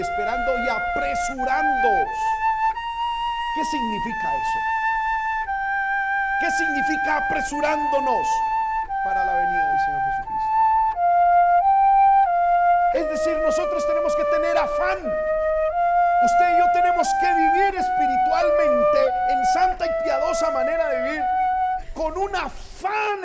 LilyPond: \new Staff \with { instrumentName = "flute" } { \time 4/4 \tempo 4 = 88 f''2 g''4 a''4 | ais''2 a''2 | g''2. a''4~ | a''4 g''2 a''4 |
f''4 g''4 f''4 dis''4 | d''2 dis''4 f''4~ | f''4 g''4 fis''4 d''4 | fis''4 e''2 fis''4 | }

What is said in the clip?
esperando y apresurándoos. ¿Qué significa eso? ¿Qué significa apresurándonos para la venida del Señor Jesucristo? Es decir, nosotros tenemos que tener afán. Usted y yo tenemos que vivir espiritualmente en santa y piadosa manera de vivir con un afán